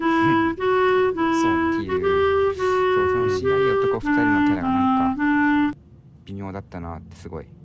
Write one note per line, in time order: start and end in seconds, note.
0.00 0.55 E4
0.57 1.13 F#4
1.13 1.84 E4
1.85 2.00 F#4
2.00 2.55 G4
2.55 3.40 F#4
3.40 3.97 G4
4.03 4.58 D4
4.58 5.15 C4
5.15 5.72 D4